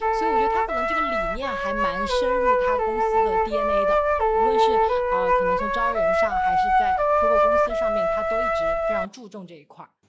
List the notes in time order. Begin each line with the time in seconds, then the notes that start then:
0.00 A4
0.67 E5
1.41 C#5
2.09 B4
2.78 A4
3.50 D5
4.19 A4
4.88 B4
5.58 C#5
5.94 E5
6.29 F#5
6.97 D5
7.68 E5